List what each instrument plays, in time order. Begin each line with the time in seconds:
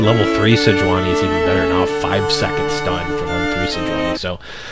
0.00 cello C#4, viola E4, violin A4 E5
0.48 cello D4, viola D4, violin F#5
0.93 cello A3, violin E5
1.42 viola C#4
1.85 cello D3, viola D4, violin F#5
3.26 cello D4, violin F5
3.70 cello C4, viola D#4, violin D#5